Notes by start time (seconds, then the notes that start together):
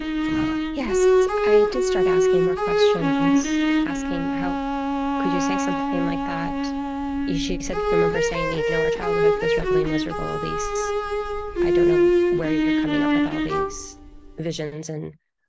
0.00 D#4
0.87 F#4
1.28 G#4
1.73 F#4
2.56 G#4
3.00 C#4
3.44 D#4
3.86 C#4
7.72 G#4
8.14 A#4
8.34 C5
8.57 A#4
9.01 G#4
9.41 A#4
9.63 F#4
9.85 D#4
10.10 G#4
11.56 F4
12.43 D#4
12.86 D4
13.31 D#4
13.49 G4